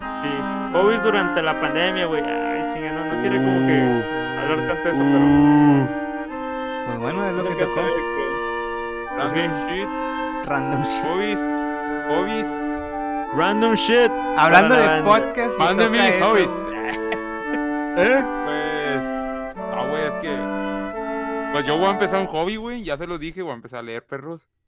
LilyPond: <<
  \new Staff \with { instrumentName = "flute" } { \time 4/4 \tempo 4 = 86 gis'2 dis''4 f''4 | g''1~ | g''4 a''4 ais''2~ | ais''4 g''4 a''4 g''4 |
fis''2~ fis''8 g''8 a''4 | g''4 fis''8 e''8 d''2 | cis''4 fis''2 e''4 | d''4 e''2 fis''4 | }
  \new Staff \with { instrumentName = "oboe" } { \time 4/4 dis'4 f'4 g'8 gis'8 ais'4~ | ais'1~ | ais'4 c''4 d''2~ | d''2 c''4 ais'8 a'8~ |
a'1 | b'4 cis''4 b'2 | a'2 g'2 | a'4 b'4 a'2 | }
  \new Staff \with { instrumentName = "clarinet" } { \time 4/4 c'4. d'8 dis'4 d'4 | dis'1~ | dis'2 f'2~ | f'4 d'4 dis'4 e'4 |
d'2. e'4 | d'4 cis'4 fis'4 e'4~ | e'4 d'2 c'4 | a4 d'4 cis'4 a4 | }
  \new Staff \with { instrumentName = "bassoon" } { \time 4/4 gis8 g8 f4 c'4 ais4 | dis'4 dis2 dis'4 | d'4 c'4 ais2~ | ais4 b4 c'4 cis'4 |
d'4 d4 d'4 cis'4 | b4 ais4 b8 a8 gis4 | a4 d'4 b4 c'4 | fis4 g4 a4 d4 | }
>>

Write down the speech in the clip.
sí, hobbies durante la pandemia, güey. Ay, chinga, no, no quiero como que Uh, hablar tanto de eso, pero... uh, Pues bueno, es lo se que tocó. creo. Random sí. shit. Random shit. Hobbies. Hobbies. Random shit. Hablando de podcast y Mándeme eso, hobbies. ¿Eh? Pues. No, güey, es que. Pues yo voy a empezar un hobby, güey. Ya se los dije, voy a empezar a leer perros.